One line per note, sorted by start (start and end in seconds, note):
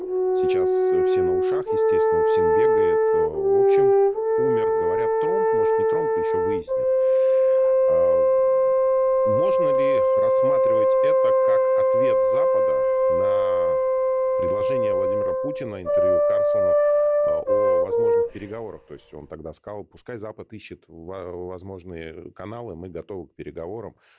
0.00 1.66 F#4
1.66 3.32 A4
3.33 4.14 G4
4.14 6.64 A4
6.67 15.84 C5
15.85 17.46 D5
17.46 17.87 C5
17.89 18.30 A#4